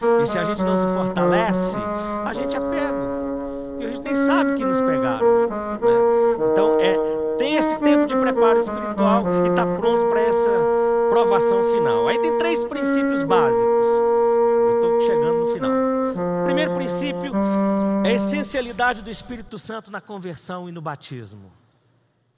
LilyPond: \new Staff \with { instrumentName = "bassoon" } { \time 4/4 \tempo 4 = 104 ais8 gis8 fis4 f8 fis8 gis4 | cis2. cis'4 | c'4 ais8 gis8 ais4 dis4~ | dis4 dis'8 d'8 c'8 ais8 gis8 g8 |
f4 ais2.~ | ais2 cis'4 ais4~ | ais2. c'4 | f2 g2 | }